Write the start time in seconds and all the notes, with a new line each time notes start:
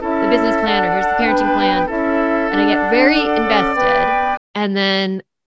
0.00 C#4 E4 A4 E5
0.64 D4 F#5
1.24 B3 B4 G5
1.86 C#4 E4 A4 E5
2.49 D4 F#5
3.13 A4 D5
3.44 C#4
3.74 B3 B4 G5